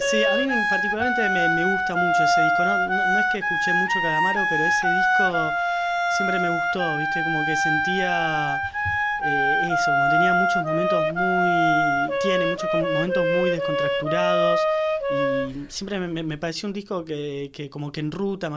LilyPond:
\new Staff \with { instrumentName = "clarinet" } { \time 4/4 \tempo 4 = 124 cis''4 gis''4 fis''2 | f''2 fis''4 gis''4 | ais''4 gis''4 fis''4 f''4~ | f''2 g''2~ |
g''2 gis''4 g''4 | f''2 dis''4 f''4~ | f''4 cis''4 dis''8 cis''8 c''4 | cis''4 dis''2 cis''4 | }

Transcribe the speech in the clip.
Sí, a mí me- particularmente me, me gusta mucho ese disco. No, no, no es que escuché mucho Calamaro, pero ese disco siempre me gustó, ¿viste? Como que sentía eh, eso, como tenía muchos momentos muy. Tiene muchos momentos muy descontracturados. Y siempre me, me- me pareció un disco que, que como que en ruta, me